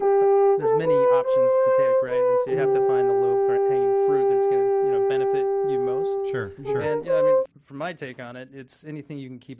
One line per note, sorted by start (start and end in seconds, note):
0.00 0.61 G4
0.61 0.82 A4
0.83 1.24 B4
1.24 2.07 C5
2.07 2.47 B4
2.47 6.61 G4
6.65 6.81 G#4
6.81 7.02 A#4
7.06 7.46 C5